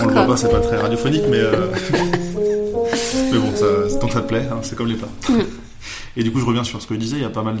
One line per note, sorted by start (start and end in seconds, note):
0.00 0.39 C4
0.41 1.13 A#3
1.13 1.52 G#3
1.55 1.94 F#3
1.94 2.33 F3
2.33 2.72 G#3
2.73 3.11 A#3
3.11 3.50 C4
3.52 3.90 G#3
3.90 4.68 C#4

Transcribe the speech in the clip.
On le voit pas, c'est pas très radiophonique, mais mais bon, ça, tant que ça te plaît, hein, c'est comme les plats. Et du coup, je reviens sur ce que je disais, il y a pas mal